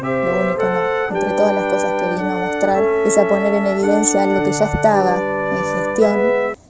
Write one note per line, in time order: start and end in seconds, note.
0.00 0.27 C4
0.00 0.57 G4
0.00 1.10 C5
0.00 0.57 E5
0.28 0.55 B3
0.55 1.10 A3
0.55 1.09 A4
0.55 1.13 F#5
1.09 2.16 G3
1.09 2.72 D4
1.09 2.18 B4
1.09 2.18 G5
2.16 2.71 D4
2.16 4.90 A4
2.16 2.72 F#5
2.73 3.81 A3
2.73 3.82 C#4
2.73 3.82 E5
3.81 4.35 D4
3.81 5.98 D4
3.81 4.91 F#5
4.37 4.92 D3
4.91 6.01 G3
4.91 6.54 B4
4.91 6.00 D5
5.98 6.54 G#3
5.98 6.52 B3
5.98 6.54 E5